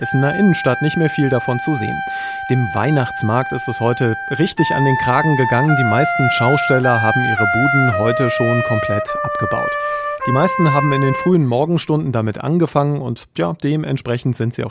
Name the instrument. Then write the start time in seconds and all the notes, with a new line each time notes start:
trumpet
0.00 G5
4.56 A5
5.68 F5
6.82 G5
7.36 F5
7.91 D#5
9.07 D5
10.20 C5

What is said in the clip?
Essener Innenstadt nicht mehr viel davon zu sehen. Dem Weihnachtsmarkt ist es heute richtig an den Kragen gegangen. Die meisten Schausteller haben ihre Buden heute schon komplett abgebaut. Die meisten haben in den frühen Morgenstunden damit angefangen und ja, dementsprechend sind sie auch